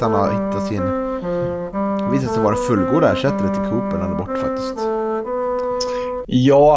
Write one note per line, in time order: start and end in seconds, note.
0.00 0.22 A3
0.22 0.72 G3
0.76 1.21 C4
1.21 1.71 F3
1.72 2.22 G3
2.25 2.48 A3
2.48 2.73 B3
2.73 3.23 C4
3.25 4.25 G3
4.26 4.75 C4
4.75 5.23 A3
5.23 6.23 B3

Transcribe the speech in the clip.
han har hittat sin... Visat sig vara en fullgod ersättare till Cooper när han är borta faktiskt. Ja,